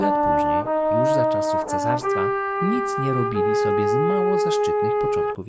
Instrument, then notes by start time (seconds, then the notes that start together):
trombone
0.00 D4
0.65 D#4
1.67 D4
2.03 G4
3.33 G#4